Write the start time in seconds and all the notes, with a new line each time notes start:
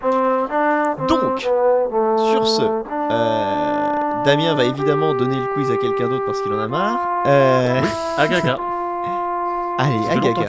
0.01 C4
0.48 D4
0.97 C4
1.42 B3
1.89 A3
2.89 D4
4.77 G4
6.68 F4
7.65 E4
8.57 F4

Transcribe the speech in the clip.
Donc, sur ce, euh, Damien va évidemment donner le quiz à quelqu'un d'autre parce qu'il en a marre. Euh, Ah, Gaga. Allez, Ça à fait longtemps Gaga.